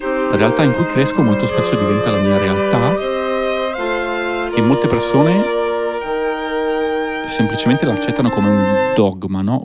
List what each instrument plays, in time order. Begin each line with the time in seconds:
0.00 bassoon C4, clarinet D#4, violin G4 C5
0.38 bassoon A#3
0.73 bassoon G#3, violin C5
1.14 bassoon G3
1.47 bassoon F3, clarinet G#4, violin D5
2.21 bassoon G3, clarinet G4, violin B4
2.98 bassoon C4, violin C5 D#5
3.73 bassoon A3, clarinet F4, violin F5
4.49 bassoon A#3, violin A#4 D5
6.00 bassoon D#3, clarinet D#4, violin G5
7.50 bassoon D#4
7.87 bassoon D4
8.24 bassoon C4, violin C5 A5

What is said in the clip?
la realtà in cui cresco molto spesso diventa la mia realtà e molte persone semplicemente l'accettano come un dogma, no?